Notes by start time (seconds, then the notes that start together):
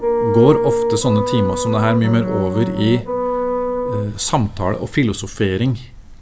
0.00 A#3
1.00 B3
2.02 F#3
3.05 B3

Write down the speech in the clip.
går ofte sånne timer som det her mye mer over i eh, samtale og filosofering.